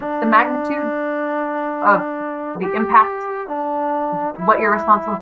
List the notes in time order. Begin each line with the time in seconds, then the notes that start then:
0.00 D4
2.62 G4
3.47 D4
4.34 E4